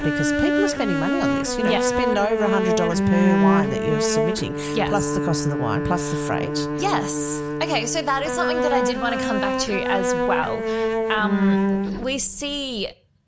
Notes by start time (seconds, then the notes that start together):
0.00 D4
0.75 C#4
1.45 B3
2.17 A3
2.93 G3
3.64 A3
4.40 D3
8.24 B3
8.95 C4
9.69 B3
10.44 A3
11.20 G3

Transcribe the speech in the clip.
Because people are spending money on this. You know, Yeah. you spend over $100 per wine that you're submitting, Yes. plus the cost of the wine, plus the freight. Yes. Okay, so that is something that I did want to come back to as well. Um, we see